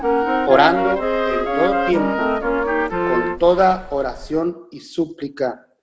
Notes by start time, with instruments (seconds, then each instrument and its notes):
0.00 bassoon A#3, clarinet C#4, oboe A#4, flute F#5
0.22 bassoon C4, clarinet D#4
0.45 bassoon C#4, clarinet F4, oboe G#4, flute F5
0.72 clarinet F#4, oboe A#4
0.94 bassoon C4, clarinet G#4, oboe C5, flute D#5
1.45 bassoon C#4, oboe C#5, flute F5
1.71 oboe C5
1.92 bassoon G3, clarinet C#4, oboe A#4, flute D#5
2.15 bassoon A3, clarinet C4
2.40 bassoon A#3, clarinet C#4, oboe F4, flute C#5
2.64 clarinet D#4, oboe G4
2.89 bassoon F3, clarinet F4, oboe A4, flute C5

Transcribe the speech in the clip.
orando en todo tiempo, con toda oración y súplica